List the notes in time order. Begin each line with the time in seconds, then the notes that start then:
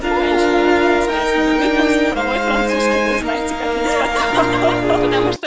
0.00 D4 F4 A#4 F5
1.07 D#4 G5
1.60 D4
2.14 G#3 D#4 C5 F5
2.69 G#5
3.22 A#3 A#4 F5
4.29 A#2 D4
4.81 G#4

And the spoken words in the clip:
заканчиваем этот интересный выпуск. Про мой французский вы узнаете как-нибудь потом. Потому что